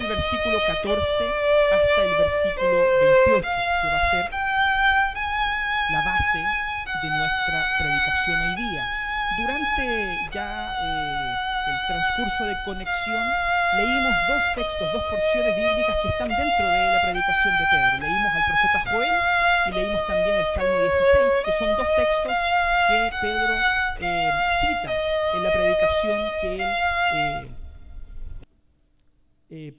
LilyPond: \new Staff \with { instrumentName = "violin" } { \time 4/4 \tempo 4 = 70 dis''4 d''2 c''4 | f''4 g''4 gis''2 | fis''2 gis''2 | fis''2. f''4~ |
f''4 dis''2 f''4 | g''4 gis''4 f''4 dis''4 | cis''4 dis''4 f''4 fis''4 | f''4 dis''2 f''4 | }